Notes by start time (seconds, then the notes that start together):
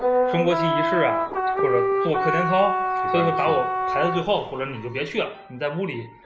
0.00 B3
0.48 E4
1.34 F#4
1.56 G4
2.13 F#4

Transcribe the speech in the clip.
升国旗仪式啊，或者做课间操，他就会把我排在最后，或者你就别去了，你在屋里